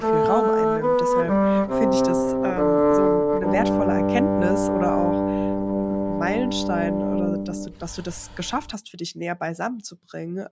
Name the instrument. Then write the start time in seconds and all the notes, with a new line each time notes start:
bassoon
0.00 A3
0.80 B3
1.27 G3
1.67 C3
2.55 D3
3.41 G2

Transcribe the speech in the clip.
viel Raum einnimmt. Deshalb finde ich das ähm, so eine wertvolle Erkenntnis oder auch Meilenstein oder dass du, dass du das geschafft hast, für dich näher beisammen zu bringen.